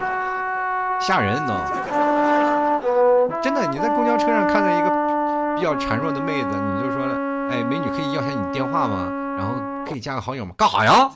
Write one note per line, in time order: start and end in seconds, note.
0.00 1.88 F#4
1.89 2.82 D4
2.82 3.29 B3
3.29 3.76 E4
3.76 5.65 D4
5.66 9.91 C#4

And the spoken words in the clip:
吓人都。真的，你在公交车上看到一个比较孱弱的妹子，你就说了：“哎，美女，可以要下你电话吗？然后可以加个好友吗？”干啥呀？